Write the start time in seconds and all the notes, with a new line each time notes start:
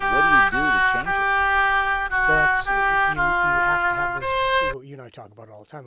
0.00 G4
0.51 F#4
1.05 G4
2.10 F#4
2.65 G4
3.15 F4
4.20 C5